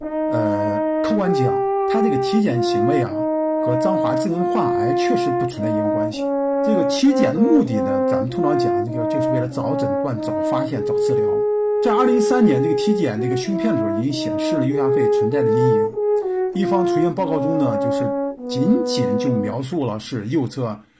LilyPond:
\new Staff \with { instrumentName = "horn" } { \time 4/4 \tempo 4 = 98 dis'2 g'2 | f'4 dis'2 f'4~ | f'4 dis'4 cis'4. c'8 | ais8 c'4 f'4 dis'4 cis'8~ |
cis'8 dis'4 gis'2~ gis'8~ | gis'4. fis'8 e'4 dis'4 | gis'4 a'4 gis'8 fis'8 f'4 | cis'2 b2 | }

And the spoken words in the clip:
呃，客观讲，他这个体检行为啊，和张华这人患癌确实不存在因果关系。这个体检的目的呢，咱们通常讲这个就是为了早诊断、早发现、早治疗。在二零一三年这个体检这个胸片的时候，已经显示了右下肺存在的阴影。一方出院报告中呢，就是仅仅就描述了是右侧